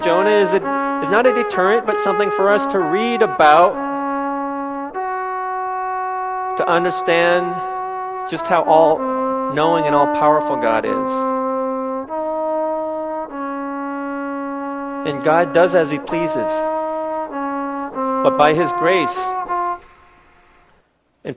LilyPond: \new Staff \with { instrumentName = "trombone" } { \time 4/4 \tempo 4 = 97 dis'4 cis'4 gis'8 fis'8 gis'4 | cis'8 fis'4 f'8 cis'2 | fis'1~ | fis'4. e'8 d'8 c'4 d'8~ |
d'4. c'2 dis'8~ | dis'4. cis'2~ cis'8~ | cis'2 dis'2 | cis'4 c'4 f'4 fis'8 f'8 | }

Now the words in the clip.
Jonah, is, a, is not a deterrent, but something for us to read about, to understand just how all knowing and all powerful God is. And God does as He pleases. But by His grace, and